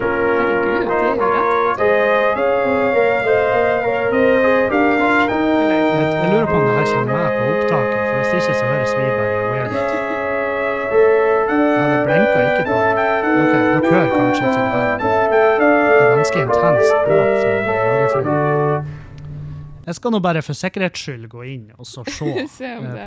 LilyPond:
<<
  \new Staff \with { instrumentName = "trumpet" } { \time 4/4 \tempo 4 = 102 ais'4. c''8 cis''4 dis''4 | f''2. dis''4 | f''4 g''2 c''4 | dis''1~ |
dis''8 e''2. fis''8~ | fis''8 g''4 a''8 g''8 fis''4 g''8~ | g''4. a''8 g''8 f''4 e''8 | d''4 e''2 d''4 | }
  \new Staff \with { instrumentName = "horn" } { \time 4/4 f'2 ais'4 c''4 | cis''4. dis''4 cis''8 c''4 | ais'2. gis'8 ais'8 | c''1~ |
c''8 cis''2. d''8~ | d''4. e''4 b'4.~ | b'8 c''8 d''8 e''4 d''4 cis''8 | d''2 cis''4 a'4 | }
  \new Staff \with { instrumentName = "trombone" } { \time 4/4 cis'4. dis'8 f'4 gis'4~ | gis'4 ais'8 c''4 ais'4 gis'8 | g'8 f'8 dis'2. | gis'1~ |
gis'2~ gis'8 a'4.~ | a'8 b'4 a'2 g'8 | fis'8 e'4 a'2~ a'16 g'16 | f'8 g'16 a'16 ais'4 a'8. g'16 fis'4 | }
  \new Staff \with { instrumentName = "tuba" } { \time 4/4 ais2. gis4 | cis'8 c'8 ais8 a8 ais4 c'4 | d'4 dis'4 dis4 gis4~ | gis1~ |
gis8 cis'2 a4 d'8~ | d'8 cis'8 b8 cis'4 dis'4 e'8 | d'8 c'8 b8 cis'8 a8 d'8 a4 | ais8 a8 g4 a4 d4 | }
>>